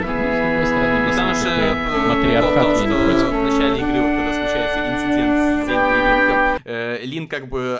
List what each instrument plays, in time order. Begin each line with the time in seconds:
0.00 bassoon E3, viola B3, oboe E5
0.06 oboe G#4
1.90 bassoon A3, viola C#4, oboe A4
2.36 bassoon B3, viola D4
2.84 bassoon C#4, viola E4
3.29 bassoon A3, viola C#4
3.77 bassoon D4, viola D4, oboe F#5
5.65 bassoon B3, oboe G4 G5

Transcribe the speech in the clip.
или- Ну, с другой стороны, Но если там как бы п- прикол в матриархат, том, я не что против. в начале игры, вот когда случается инцидент с Зельдой и Линком, э, Линк как бы